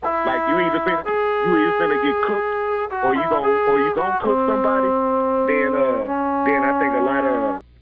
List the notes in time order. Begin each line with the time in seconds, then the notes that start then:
0.03 E4
1.05 G#4
2.90 F#4
3.16 E4
3.43 G#4
3.96 F#4
4.24 C4
6.05 C#4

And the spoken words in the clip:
like you either finna, you either finna get cooked or you gon' or you gonna cook somebody, then uh then I think a lot of